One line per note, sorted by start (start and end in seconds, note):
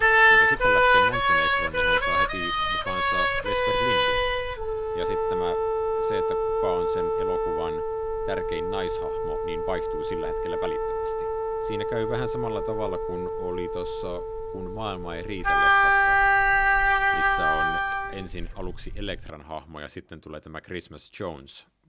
0.00 0.56 A4
0.59 1.11 B4
1.11 1.69 C#5
1.73 2.00 B4
2.00 2.28 C#5
2.28 2.85 D#5
2.85 3.42 C#5
3.44 4.57 B4
4.57 15.43 A4
15.44 18.29 G4